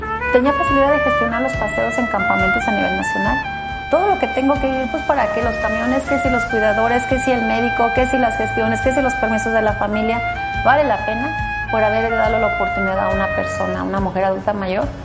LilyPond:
\new Staff \with { instrumentName = "trumpet" } { \time 4/4 \tempo 4 = 139 a'8 b'8 cis''4 d''4 e''4~ | e''4 f''4 g''4 a''4 | g''1 | dis''2 f''4 g''4~ |
g''1~ | g''2. f''4 | g''4 gis''2 g''4 | f''2 dis''2 | }